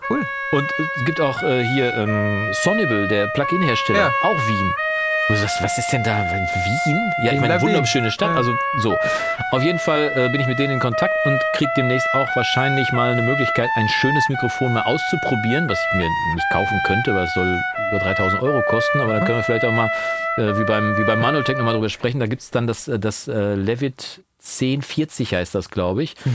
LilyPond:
\new Staff \with { instrumentName = "trumpet" } { \time 4/4 \tempo 4 = 88 cis''2 fis''4 dis''4~ | dis''4 cis''2 dis''4 | f''1 | cis''4 dis''8 e''16 fis''16 e''2 |
dis''4 e''4 fis''4 e''4 | a''4 fis''2 e''8 ais''8 | g''4 fis''4 e''4 d''4 | e''2 d''2 | }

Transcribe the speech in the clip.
Cool. Und es gibt auch äh, hier ähm, Sonnable, der Plugin-Hersteller, Ja. auch Wien. Du sagst, was ist denn da? Wien? Ja, ich meine, wunderschöne Stadt. Ja. Also so. Auf jeden Fall äh, bin ich mit denen in Kontakt und kriege demnächst auch wahrscheinlich mal eine Möglichkeit, ein schönes Mikrofon mal auszuprobieren, was ich mir nicht kaufen könnte, weil es soll über 3000 Euro kosten. Aber da können wir vielleicht auch mal, äh, wie beim, wie beim Manoltech nochmal drüber sprechen. Da gibt es dann das, äh, das äh, Levitt 1040 heißt das, glaube ich.